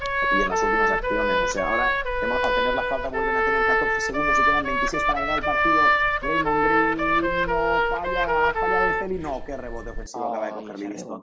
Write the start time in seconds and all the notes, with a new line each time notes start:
0.00 C#5
0.50 A4
1.02 B4
1.56 C#5
2.04 B4
3.13 A4
4.13 D5
4.64 C#5
4.93 D5
5.15 E5
5.42 D5
6.22 C#5
6.44 A4
6.98 D5
7.22 C5
7.47 A#4
8.03 C5
8.27 A#4
8.54 A4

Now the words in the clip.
Y en las últimas acciones. O sea, ahora al tener la falta vuelven a tener 14 segundos y quedan 26 para que el partido. Draymond Green no falla, ha fallado Ezeli. No, qué rebote ofensivo acaba de coger Livingston.